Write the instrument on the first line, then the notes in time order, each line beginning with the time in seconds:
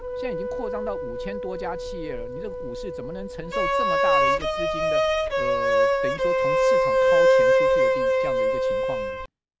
violin
0.00 B4
3.51 C#5
4.41 D#5
5.30 C#5
6.18 C5